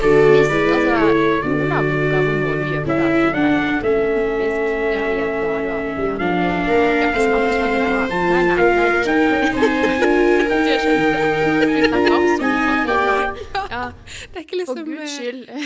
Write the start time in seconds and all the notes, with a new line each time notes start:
0.00 D3 F#4 A4 D5
0.48 G#3 E4 B4
0.96 A3 A4 C#5
1.41 D3 F#4 D5
2.85 C#4 E4 E5
3.32 D4 F#5
3.81 A3 C#4 E5
5.97 G3
6.18 F3 D4 F5
6.66 A#3 A#4
7.13 A3 C4 C5
8.09 F3 F4 A5
8.56 A#3 A#4 F5
9.04 D#4 G5
9.29 C#4
9.52 C4 C5 G#5
9.98 D4 F4 A#4
10.49 D#4 G5
10.95 D#3
11.42 D#4
11.67 G#5
11.91 D4 F4 A#5
12.38 C4 D#4 D#5 G#5
12.84 A#3 G4 D5 G5